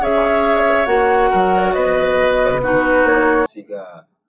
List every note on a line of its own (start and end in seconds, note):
0.00 0.86 C#4
0.00 0.86 G#4
0.00 1.30 C#5
0.00 0.86 E5
0.86 1.30 A#3
0.86 2.59 F#4
0.86 1.72 F#5
1.30 1.75 F#3
1.30 1.73 A#4
1.72 3.04 B3
1.72 2.61 B4
1.72 2.59 D#5
2.62 3.46 D#4
2.62 3.46 F#4
2.62 3.06 B4
3.04 3.46 A#3
3.04 3.46 C#5